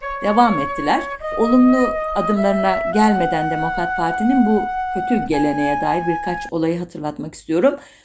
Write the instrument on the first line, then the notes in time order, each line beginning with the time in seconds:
flute
0.01 C#5
1.20 D#5
2.35 E5
2.92 F#5
5.32 G#5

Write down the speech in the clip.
devam ettiler. Olumlu adımlarına gelmeden Demokrat Parti'nin bu kötü geleneğe dair birkaç olayı hatırlatmak istiyorum.